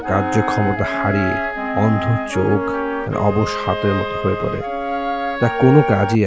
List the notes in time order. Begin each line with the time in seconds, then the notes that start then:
0.00 C4 D#4 G#4 F#5
0.76 C#4 E5
1.53 G#3 C4 D#5
2.29 A#3 C#4 C#5
2.71 G4
3.07 G#3 G#4 C5 D#5
4.59 C#4 C#5 F5
5.39 A#3 A#4 G5